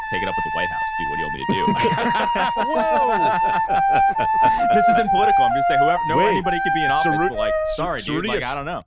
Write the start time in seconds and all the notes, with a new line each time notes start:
0.00 A5
1.40 A#5
2.75 A5
3.67 G5
4.14 A5
4.58 F5
5.05 G5
5.50 F5
5.95 A#5
6.43 G5
7.33 D#5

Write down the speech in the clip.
Take it up with the White House, dude. What do you want me to do?" Whoa! this isn't political. I'm just saying, whoever, no, Wait, anybody could be in office, Cerru- but like, Cer- sorry, dude. Cerruti Like, I don't know.